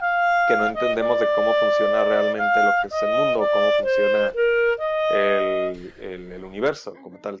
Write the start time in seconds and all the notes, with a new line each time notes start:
0.00 F5
0.73 D#5
0.98 D5
2.37 F5
2.90 D#5
3.38 D5
3.82 C5
4.34 A#4
4.77 D#5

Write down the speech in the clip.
que no entendemos de cómo funciona realmente lo que es el mundo, cómo funciona el, el, universo como tal.